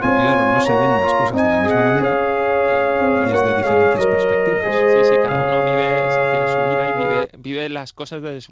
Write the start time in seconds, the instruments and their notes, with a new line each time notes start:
0.00 tuba C4, trombone F4, horn C#5, trumpet G#5
0.64 tuba A#3, trombone F#4, trumpet A#5
1.02 trombone F4
1.32 tuba C4, trombone D#4, horn D#5, trumpet G#5
1.64 trombone G#4, trumpet F#5
2.00 tuba C#4, horn C#5, trumpet F5
2.98 tuba C4
3.30 tuba A#3, trombone F#4, trumpet F#5
3.62 tuba G#3, trombone G#4, trumpet F5
3.97 tuba F#3, trombone A#4, trumpet D#5
4.62 tuba G#3, trombone G#4, horn C5
5.27 tuba C#3, horn C#5, trumpet F5
6.96 horn B4